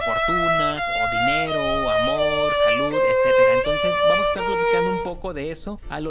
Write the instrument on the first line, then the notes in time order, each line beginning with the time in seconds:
violin
0.00 E5
0.76 F5
1.47 D#5
2.18 D5
2.92 C5
3.64 D5
4.36 A#4